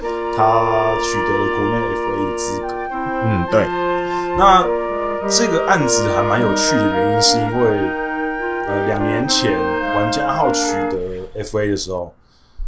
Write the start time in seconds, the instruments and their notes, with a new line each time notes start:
0.00 bassoon A#3, clarinet F4, oboe D5, flute A#5
2.61 flute G5
2.90 bassoon C4, clarinet E4, oboe C5
3.46 bassoon F3, clarinet F4, flute A5
4.61 bassoon A#3, oboe A#4, flute D5
4.89 bassoon G#3
5.19 bassoon G3, clarinet G4, flute D#5
5.49 bassoon G#3
5.77 bassoon A#3, clarinet F4, flute D5
6.05 bassoon G#3
6.35 bassoon G3, clarinet D#4, flute D#5
6.63 bassoon D#3
6.92 bassoon A#3, flute F5
7.22 clarinet D4
7.50 bassoon D#3, clarinet D#4, flute G5
8.38 clarinet F4
8.65 bassoon D#4, clarinet G4
8.96 bassoon D4, clarinet F4
9.22 bassoon C4, clarinet D#4, oboe C5
9.53 bassoon A#3
9.79 bassoon G#3, flute F5
10.39 bassoon A#3, clarinet D4, oboe A#4
10.66 oboe G#4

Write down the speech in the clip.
他取得了国内 FA 的资格。嗯，对。那这个案子还蛮有趣的原因，是因为 呃，两年前玩家号取得 FA 的时候，